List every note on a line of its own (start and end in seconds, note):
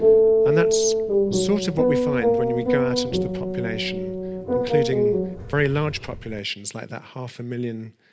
0.00 1.08 A3
1.08 1.31 G3
1.31 1.76 F#3
1.77 2.21 B3
2.21 2.65 A#3
2.65 3.10 B3
3.11 4.46 F#3
4.48 4.69 B3
4.69 4.91 A#3
4.91 5.12 G#3
5.12 5.34 F#3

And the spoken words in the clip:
And that's sort of what we find when we go out into the population, including very large populations like that half a million